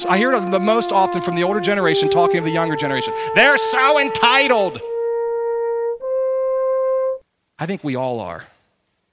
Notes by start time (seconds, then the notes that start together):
0.00 F4
1.79 G4
2.38 A4
4.79 A#4
6.00 C5